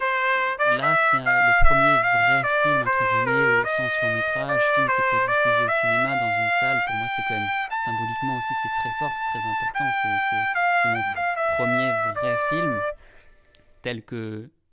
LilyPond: \new Staff \with { instrumentName = "trumpet" } { \time 4/4 \tempo 4 = 148 c''4. d''8 e''4 f''4 | e''4 f''4 d''4 c''4 | ais'4 dis''2 d''4 | c''4 d''4 e''4 f''4~ |
f''4 g''2 a''4~ | a''1 | g''2 f''4 g''8 f''8 | e''2 d''2 | }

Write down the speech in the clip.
Là, c'est le premier vrai film, entre guillemets, au sens long-métrage, film qui peut être diffusé au cinéma, dans une salle. Pour moi, c'est quand même symboliquement aussi, c'est très fort, c'est très important. C'est mon mmh. premier vrai film tel que